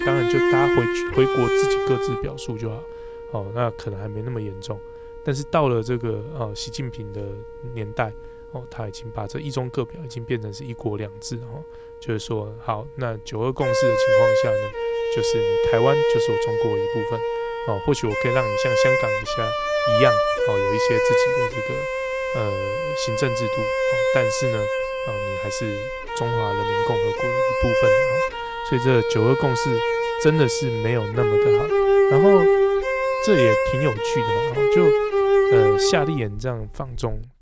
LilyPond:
\new Staff \with { instrumentName = "violin" } { \time 4/4 \tempo 4 = 53 f'4 g'4 ais'2~ | ais'1~ | ais'1 | c''4 ais'2. |
c''4 d''4 b'4 c''4~ | c''2. ais'4 | c''4 ais'2~ ais'8 gis'8 | g'4 c''4 ais'8 gis'8 g'4 | }